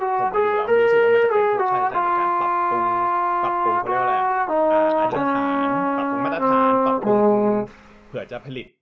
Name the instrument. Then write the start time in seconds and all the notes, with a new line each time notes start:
trombone
0.00 F#4
0.33 G#4
0.67 A#4
1.30 G#4
1.58 F#4
1.94 F4
3.86 F#4
4.48 D#4
5.14 C#4
6.37 C4
7.03 G#3